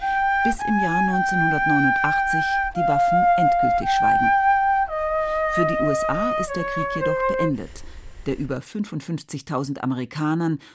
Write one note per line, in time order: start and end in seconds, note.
0.00 0.54 G5
0.58 1.12 G#5
1.12 2.72 G5
2.74 3.81 F5
3.81 4.87 G5
4.87 6.47 D#5
6.47 7.00 C#5
7.00 7.54 C5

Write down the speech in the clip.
Bis im Jahr 1989 die Waffen endgültig schweigen. Für die USA ist der Krieg jedoch beendet, der über 55.000 Amerikanern